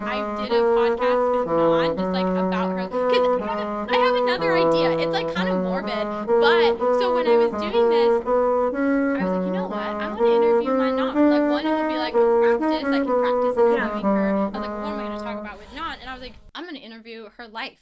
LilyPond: \new Staff \with { instrumentName = "bassoon" } { \time 4/4 \tempo 4 = 124 gis4 ais4 b4 e4 | fis2 b4 gis4 | b4 e2 fis4 | gis4 ais4 b4 ais8 gis8 |
ais4 b4 cis'4 fis4 | gis4 ais4 c'4 d'4 | dis'4 ais4 dis'8 cis'8 b4 | ais8 gis8 g4 gis2 | }